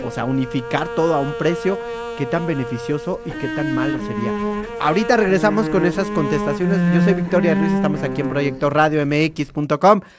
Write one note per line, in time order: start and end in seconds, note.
0.00 3.30 A#3
3.32 3.98 D#4
3.98 4.64 G#3
4.64 5.28 A#3
5.28 5.93 D#3
5.93 6.59 G#3
6.59 7.25 F3
7.30 7.93 G3
7.93 8.59 C3